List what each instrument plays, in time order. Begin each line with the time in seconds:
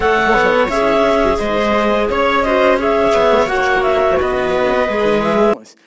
0.00 cello A3, clarinet A4 F#5, viola C#5
0.33 cello B3
0.68 cello C#4, clarinet G#4 E5
1.37 cello G#3, viola C5, clarinet D#5
2.09 cello C#4, clarinet C#5, viola C#5
2.42 clarinet F#4 D#5, viola C5
2.78 clarinet G#4 E5, viola C#5
3.13 cello B3
3.46 cello A#3, clarinet F#4 F#5
3.83 clarinet E5
4.20 cello B3, viola B4, clarinet D#5
4.87 cello G#3, clarinet G#4
5.22 clarinet E5